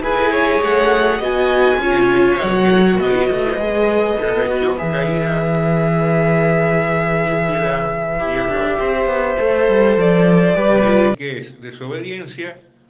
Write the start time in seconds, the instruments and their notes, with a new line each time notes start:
0.00 cello E4, viola G#4, violin B4 G#5
0.31 violin C#5
0.61 cello A3, violin F#5
1.18 cello B3, viola F#4, violin D#5 G#5
1.77 cello C#4, viola F4, violin C#5
2.38 cello F#3, viola F#4, violin F#5
2.97 cello B3, violin B4 D#5
3.30 cello A3
3.56 cello G#3, viola G#4
4.18 cello B3, viola A4
4.47 viola F#4
4.77 cello E3, viola G#4, violin E5
8.19 cello E4, viola G4
8.48 cello D4
8.79 cello C4, violin C5
9.06 cello B3
9.38 cello A3, viola A4
9.68 cello G3
9.96 cello F3, violin D5
10.55 cello G3, viola G4, violin B4
10.85 viola F4